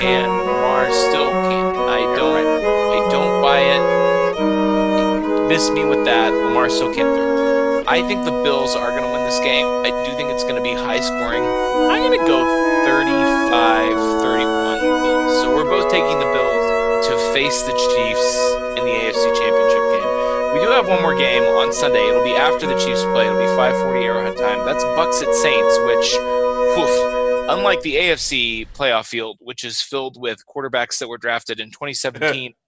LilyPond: <<
  \new Staff \with { instrumentName = "violin" } { \time 4/4 \tempo 4 = 69 cis''2 dis''2 | cis''4 dis''4 b'2 | cis''4 dis''2.~ | dis''8 e''8 fis''4 gis''2 |
fis''2 e''2 | dis''2 cis''4 dis''4 | cis''4 dis''4 cis''2 | dis''4 cis''4 dis''2 | }
  \new Staff \with { instrumentName = "saxophone" } { \time 4/4 ais'8 b'8 cis''2 b'4~ | b'4 ais'4 gis'2 | fis'1~ | fis'4 b'2 cis''4~ |
cis''4 b'4 cis''2 | b'2 cis''4. b'8 | ais'8 cis''8 b'4 ais'2 | b'4 cis''4 b'2 | }
  \new Staff \with { instrumentName = "saxophone" } { \time 4/4 fis'2~ fis'8 dis'8 gis'4~ | gis'4 dis'2 e'4 | cis'4 b2.~ | b4 fis'8 dis'8 e'2~ |
e'4 dis'4 gis'4 fis'4~ | fis'1~ | fis'1~ | fis'1 | }
  \new Staff \with { instrumentName = "bassoon" } { \time 4/4 fis8 gis8 ais8 fis8 b8 ais8 gis8 fis8 | f4 g4 gis2 | ais4 b2.~ | b4 dis'8 b8 e'8 dis'8 cis'8 b8 |
a4 b2 ais4 | b2 ais4 b4 | fis8 ais8 b4 fis2 | b4 ais4 b2 | }
>>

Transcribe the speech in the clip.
and Lamar still can't. I yeah, don't right. I don't buy it miss me with that. Lamar still can't throw. I think the Bills are going to win this game. I do think it's going to be high scoring. I'm going to go 35 31 Bills. So we're both taking the Bills to face the Chiefs in the AFC Championship game. We do have one more game on Sunday. It'll be after the Chiefs play. It'll be 5:40 Arrowhead time. That's Bucks at Saints, which woof, unlike the AFC playoff field, which is filled with quarterbacks that were drafted in 2017,